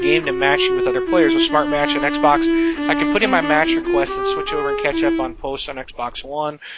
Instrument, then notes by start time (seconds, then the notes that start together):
viola
0.00 F4
0.24 F#4
1.06 E4
1.48 D4
2.32 E4
2.76 D4
3.19 C4
3.40 D4
3.63 E4
3.85 F4
4.07 G4
4.46 G#4
4.91 E4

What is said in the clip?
game to match you with other players. With Smart Match on Xbox, I can put in my match request and switch over and catch up on posts on Xbox One